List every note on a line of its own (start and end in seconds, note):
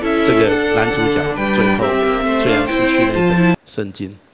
0.00 0.46 C#4
0.00 0.45 E4
0.00 1.33 A4
0.00 0.46 E5
0.46 0.91 D4
0.46 1.81 D4
0.46 1.35 F#5
0.93 1.37 D3
1.34 1.79 G3
1.34 1.78 B4
1.34 1.80 G5
1.79 2.01 C4
1.79 2.45 C4
1.79 2.24 G4
1.79 2.46 E5
2.03 2.24 A#3
2.24 2.69 A3
2.24 3.54 C5
2.45 2.67 D4
2.45 2.66 F5
2.66 3.15 C4
2.66 3.12 E4
2.66 3.10 G5
3.12 3.54 F3
3.12 3.34 F4
3.12 3.54 A5
3.35 3.54 E4